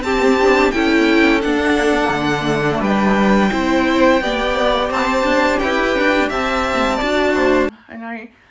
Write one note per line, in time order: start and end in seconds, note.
0.00 0.70 C4
0.00 0.37 C4
0.00 0.74 G4
0.00 0.71 A5
0.40 0.73 D4
0.71 1.44 C#4
0.71 1.41 E4
0.71 2.80 A4
0.71 1.41 G5
1.41 3.50 D4
1.41 2.09 D4
1.41 2.81 F#5
2.09 2.78 D3
2.80 3.50 G3
2.80 3.50 B4
2.80 4.92 G5
3.51 4.21 C4
3.51 4.21 E4
3.51 4.22 C5
4.21 4.90 B3
4.21 7.01 G4
4.21 4.90 D5
4.90 5.23 C4
4.90 5.60 C5
4.90 5.59 A5
5.23 5.58 D4
5.59 5.96 E4
5.59 6.29 B4
5.59 6.28 G5
5.96 6.30 D4
6.29 7.00 C4
6.29 6.96 E5
6.29 7.69 A5
6.96 7.69 D4
6.96 7.31 D5
7.03 7.69 F#4
7.34 7.69 C5